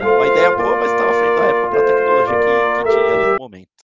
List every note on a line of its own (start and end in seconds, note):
0.00 0.56 A3
0.00 2.87 F4
0.00 0.59 C5
0.00 0.57 F5
0.56 1.69 A#3
0.56 1.73 A#4
0.56 1.71 D5
1.71 2.27 A3
1.71 2.26 C5
1.71 2.29 C5
2.26 2.83 A#3
2.26 3.38 A#4
2.26 2.83 D5
2.83 3.12 A3
2.83 3.38 G4
2.83 3.38 E5
3.13 3.38 G3